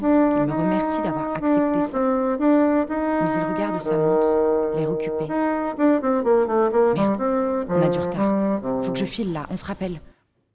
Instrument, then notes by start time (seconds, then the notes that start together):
bassoon
0.00 D4
0.47 D#4
1.40 D4
1.92 C4
2.38 D4
2.88 D#4
3.83 D#3
5.27 D#4
5.77 D4
6.01 C4
6.23 A#3
6.46 A3
6.71 A#3
6.95 G3
7.17 C4
7.68 F3
8.15 G3
8.60 C3